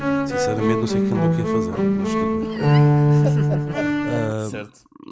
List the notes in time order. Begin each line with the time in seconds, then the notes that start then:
0.00 C#4
0.29 B3
0.60 A3
0.88 G3
1.16 E3
1.43 A3
1.75 G3
2.03 A3
2.61 D3
3.73 D4